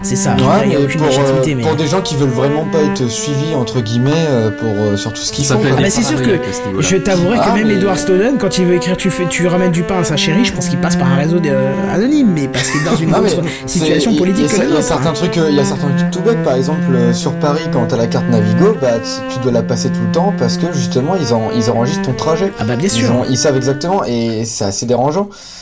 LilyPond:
\new Staff \with { instrumentName = "cello" } { \time 4/4 \tempo 4 = 80 g4 c'4 ais4 a8 g8 | a4 d'2 a4 | b4 cis'4 d'4 b4 | c'8 b8 a8 g8 f4 g4 |
c2. c'8 b8 | a8 g8 f8 e8 f4 e4 | f4 c'4 f2 | ais8 a8 g8 a8 ais8 c'8 d'4 | }